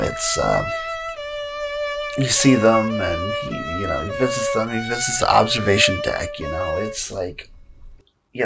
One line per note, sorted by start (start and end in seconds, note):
0.00 1.16 E5
1.16 2.32 D5
2.35 2.90 C#5
2.90 3.48 D5
3.51 4.09 E5
4.09 4.67 C#5
4.67 5.25 F#5
5.25 6.40 D5
6.40 6.98 C#5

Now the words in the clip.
it's uh, you see them, and he, you know, he visits them. He visits the observation deck. You know, it's like, you